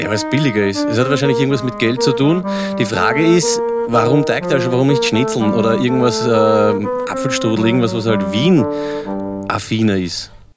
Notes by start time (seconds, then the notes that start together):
0.00 D#4
0.73 D4
0.97 C4
1.22 A#3
1.49 G#3
1.95 A#3
2.21 G#3
2.42 G3
2.92 A3
3.40 A#3
3.90 D#3
4.39 F3
4.86 A#3
5.11 A3
5.39 G3
5.86 A3
6.31 A#3
6.82 B3
7.11 C4
7.55 F#3
8.06 G3
8.54 D3
9.03 G2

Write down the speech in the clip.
ja, weil es billiger ist. Es hat wahrscheinlich irgendwas mit Geld zu tun. Die Frage ist, warum Teigtasche, warum nicht Schnitzeln oder irgendwas, äh, Apfelstrudel, irgendwas, was halt Wien-affiner ist.